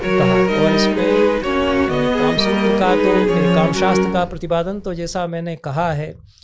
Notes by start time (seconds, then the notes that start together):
0.00 F#3 F#4 A#4 C#5
0.47 G3 D#4 D#5
0.93 G#3 G#4 B4
1.41 A#3 C#4 F#4 C#5
1.88 B3 D#5
2.12 G#4
2.35 G3 A#3 A#4
2.82 G#3 D#4 G#4 B4
3.04 F#3
3.27 F3 C#4 C#5
3.73 F#3 F#4 A#4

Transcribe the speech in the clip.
कहा। और इसमें कामसूत्र का तो कामशास्त्र का प्रतिपादन तो जैसा मैंने कहा है